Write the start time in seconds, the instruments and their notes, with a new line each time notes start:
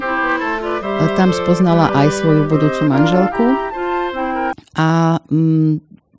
0.00 bassoon C4, clarinet E4, oboe G4, flute C5
0.20 bassoon B3
0.39 bassoon A3, oboe A4
0.59 clarinet F4, oboe B4, flute D5
0.80 bassoon G3, clarinet G4, oboe C5, flute E5
1.24 bassoon F3, clarinet A4, flute D5
1.66 bassoon G3, clarinet G4, oboe B4
2.46 bassoon C4, oboe C5, flute D#5
2.88 bassoon D4, clarinet F4, oboe A#4, flute F5
3.11 oboe A4
3.30 bassoon E4, oboe G4, clarinet G4, flute A#5
3.70 clarinet F4, bassoon F4, oboe C5, flute A5
4.12 bassoon C4, clarinet E4, flute G5
4.34 oboe A#4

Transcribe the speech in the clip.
E, tam spoznala aj svoju budúcu manželku. A mm,